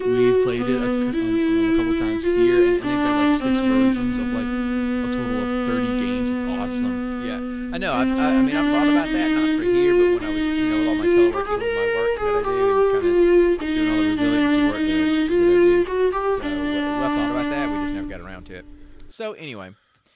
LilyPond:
\new Staff \with { instrumentName = "viola" } { \time 4/4 \tempo 4 = 106 fis'4 b4 e'2 | f'4 d'4 c'4 b4~ | b1~ | b2 c'4 d'4 |
dis'4 f'4 dis'4. f'8 | g'16 gis'16 ais'4 gis'8 g'4 f'4 | dis'4 d'4 dis'4 f'4 | fis'8 g'8 d'2. | }